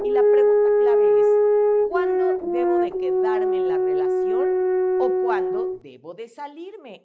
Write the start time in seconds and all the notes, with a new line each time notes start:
0.00 G#4
1.90 F#4
2.41 F4
2.90 F#4